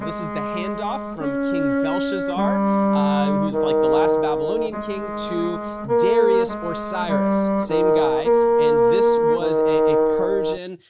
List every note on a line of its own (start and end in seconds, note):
0.00 1.17 G#3
1.18 2.36 C#4
2.36 3.51 G3
3.51 4.68 D#3
4.71 5.87 G#3
5.87 6.46 A#3
6.47 7.06 G#3
7.07 7.66 G3
7.67 8.23 D#3
8.23 9.39 A#3
9.39 10.56 D#3